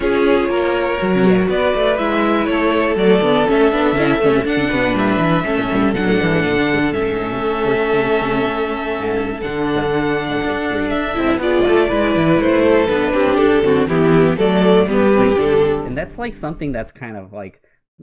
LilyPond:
<<
  \new Staff \with { instrumentName = "violin" } { \time 4/4 \tempo 4 = 121 cis''2. d''4 | e''4 cis''4 d''4 e''4~ | e''4 fis''4 e''2 | fis''2 e''2~ |
e''2. fis''4~ | fis''2 e''4 d''4~ | d''4 c''4 b'4 a'4 | g'4 d''4 b'4 a'4 | }
  \new Staff \with { instrumentName = "violin" } { \time 4/4 gis'4 ais'2 b'4~ | b'4 a'2.~ | a'4. b'4. a'4~ | a'1~ |
a'1~ | a'2. gis'8 a'8 | b'4. a'4 g'4 fis'8 | e'4 a'4 g'2 | }
  \new Staff \with { instrumentName = "viola" } { \time 4/4 f'2 fis'2 | e'2 a8 b8 cis'8 d'8 | e'8 cis'8 d'2 cis'4 | d'2 cis'2~ |
cis'2. d'4~ | d'2~ d'8 e'8 f'4 | e'2 d'4. c'8 | b4 a4 b8 c'8 d'4 | }
  \new Staff \with { instrumentName = "cello" } { \time 4/4 cis'4 ais4 fis4 b8 a8 | gis4 a4 fis8 d8 a8 b8 | cis'8 a8 d'8 b8 g8 e8 a8 g8 | fis8 e8 d4 a2~ |
a2. d4~ | d4 d'4. c'8 b8 a8 | gis8 e8 a4 b8 c'8 d'8 d8 | e4 fis4 g4 d4 | }
>>